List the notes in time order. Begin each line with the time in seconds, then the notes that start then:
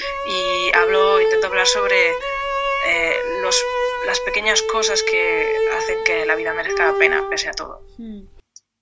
0.00 C#5
0.73 A4
1.48 B4
2.20 C#5
2.91 B4
4.42 A4
6.66 G4